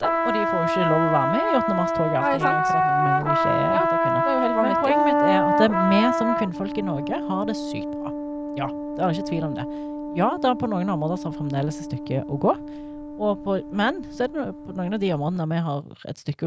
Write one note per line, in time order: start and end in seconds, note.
0.03 2.40 E4
2.40 3.21 F#4
3.25 4.87 E4
4.87 5.68 D4
5.69 6.46 E4
6.46 15.37 D4